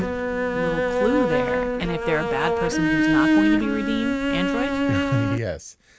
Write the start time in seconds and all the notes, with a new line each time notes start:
0.00 B3
1.83 A#3
2.72 D#4
3.60 C#4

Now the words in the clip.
end. Little clue there. And if they're a bad person who's not going to be redeemed, Android? yes.